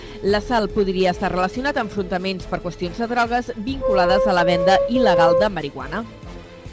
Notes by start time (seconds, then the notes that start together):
0.00 G#4
3.80 C5
4.36 C#5
4.92 C5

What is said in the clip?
L'assalt podria estar relacionat amb enfrontaments per qüestions de drogues vinculades a la venda il·legal de marihuana.